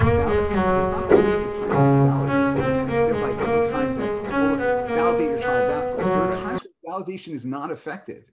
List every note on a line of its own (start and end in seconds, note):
0.00 0.27 A#3
0.27 0.54 G#3
0.54 1.11 F#3
1.14 1.71 G#3
1.73 2.27 C#3
2.27 2.56 C#4
2.59 2.88 C4
2.88 3.12 A#3
3.12 3.41 G#3
3.43 3.71 A#3
3.71 3.98 C4
3.98 4.26 G#3
4.30 4.58 C#4
4.58 4.86 B3
4.86 5.41 A#3
5.41 5.98 B3
6.01 6.58 F#3